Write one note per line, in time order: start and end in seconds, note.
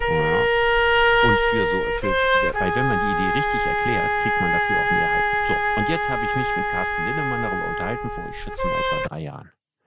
0.00 2.01 A#4
2.02 2.52 C5
2.53 8.57 G#4
8.57 9.08 C5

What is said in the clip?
Ja. Und für so, für, weil wenn man die Idee richtig erklärt, kriegt man dafür auch Mehrheiten. So. Und jetzt habe ich mich mit Carsten Lindemann darüber unterhalten, vor, ich schätze mal etwa drei Jahren.